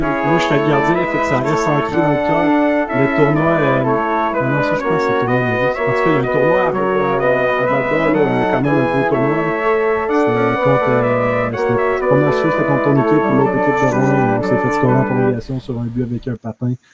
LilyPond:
<<
  \new Staff \with { instrumentName = "trumpet" } { \time 4/4 \tempo 4 = 125 cis''4. d''8 e''4 cis''4 | fis''2 e''4 d''4 | cis''4 b'4 cis''4 dis''4 | e''4 dis''4 cis''4 dis''4 |
e''4 fis''4 gis''4 e''4~ | e''4 fis''2 e''4 | fis''8 e''8 d''2 cis''4 | d''4 b'4 d''4 b'4 | }
  \new Staff \with { instrumentName = "flute" } { \time 4/4 gis'4 a'4 b'4 a'4~ | a'2. b'4 | a'4 b'4 fis'2 | cis''4 b'4 ais'4 b'4~ |
b'4 a'4 gis'4 cis''4~ | cis''4 d''2. | cis''4 b'2 a'4~ | a'4 g'4 a'4. g'8 | }
  \new Staff \with { instrumentName = "horn" } { \time 4/4 e'1 | d'2 e'2~ | e'4. d'8 cis'4 b4 | fis'1 |
b8 cis'8 dis'4 e'2 | a'2 b'2 | fis'2 e'2 | d'1 | }
  \new Staff \with { instrumentName = "bassoon" } { \time 4/4 cis'8 b8 a4 gis4 a4 | d4 d'4 cis'4 gis4 | a4 gis4 ais4 b4 | ais4 b4 fis4 b4 |
gis4 fis4 e4 a4~ | a4 d'8 cis'8 b8 a8 gis4 | ais4 b8 a8 gis4 a8 g8 | fis8 d8 g4 fis8 d8 g4 | }
>>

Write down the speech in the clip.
moi j'étais le gardien, fait que ça reste ancré dans le cœur. Le tournoi, euh, ah non, ça je pense c'est le tournoi novice. En tout cas, il y a un tournoi à, Val d'Or, quand même un gros tournoi. C'était contre, je suis pas mal sûr que c'était contre ton équipe ou l'autre équipe de Rouen, mais on s'est fait scorer en prolongation sur un but avec un patin.